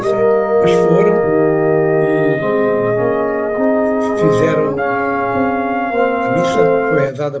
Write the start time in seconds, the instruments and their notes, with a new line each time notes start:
0.00 tuba G3, trombone A#3, horn A#4, trumpet D#5
0.62 tuba F3, horn G#4
1.22 tuba D#3, horn G4
2.38 tuba G#3, trombone C4, horn G#4
2.94 tuba A#3, trombone C#4
3.57 tuba C4, trombone D#4
4.15 tuba G#3, trombone C4
4.72 tuba C#4, trombone C#4, trumpet F5
5.34 tuba C4
5.90 tuba A#3, trombone C4, horn C5
6.53 tuba A3